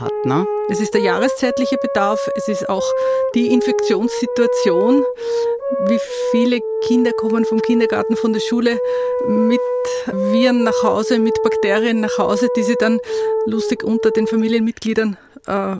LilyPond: \new Staff \with { instrumentName = "horn" } { \time 4/4 \tempo 4 = 131 gis'2 ais'8 c''8 cis''4~ | cis''2 c''4~ c''16 gis'8.~ | gis'8. ais'8 b'2 ais'8.~ | ais'16 cis''4 b'4 a'4.~ a'16~ |
a'2. b'4~ | b'2 c''4 b'4 | a'2 b'2~ | b'8 a'4 gis'8 a'2 | }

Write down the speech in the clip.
hat. Ne? Es ist der jahreszeitliche Bedarf, es ist auch die Infektionssituation. Wie viele Kinder kommen vom Kindergarten, von der Schule mit Viren nach Hause, mit Bakterien nach Hause, die sie dann lustig unter den Familienmitgliedern äh,